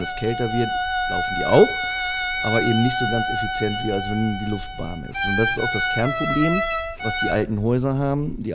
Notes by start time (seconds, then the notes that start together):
0.00 F#5
5.14 G5
5.57 F#5
6.03 E5
6.99 F#5